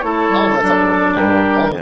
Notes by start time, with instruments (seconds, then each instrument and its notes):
0.00 bassoon A3, clarinet E4, oboe A4, flute C#5
0.29 bassoon G3
0.60 bassoon F#3, clarinet D4, flute D5
1.14 bassoon G3, oboe G4, flute A#4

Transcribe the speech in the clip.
All of that's out the window now. Yeah, All of yeah.